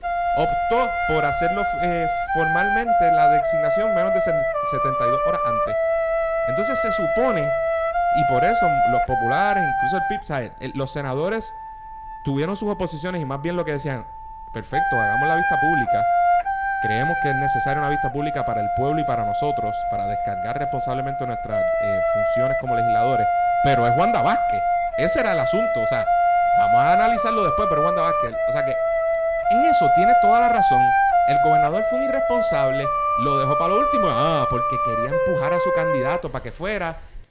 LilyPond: \new Staff \with { instrumentName = "flute" } { \time 4/4 \tempo 4 = 53 f''2 g''8 f''8 e''4 | d''4 e''2 f''4 | g''4 a''2.~ | a''4 g''4 f''8 g''4. |
f''2. e''4 | f''2 e''4 f''4 | d''4 e''4 f''4 g''8 f''8 | e''4 d''2 c''4 | }